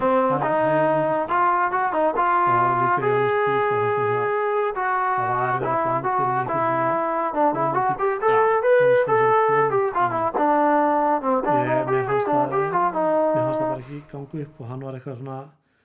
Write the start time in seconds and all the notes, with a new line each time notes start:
0.00 C4
0.42 D#4
1.28 F4
1.71 F#4
1.92 D#4
2.16 F4
3.01 G#4
4.75 F#4
5.63 E4
6.03 F#4
6.48 E4
7.34 D4
7.54 E4
7.74 F#4
7.98 G4
8.21 A4
8.62 B4
9.07 A4
9.70 G4
9.94 F4
10.10 E4
10.37 D4
11.21 C4
11.44 D4
11.65 D#4
11.87 G4
12.08 G#4
12.26 D4
12.51 G4
12.72 F4
12.93 D#4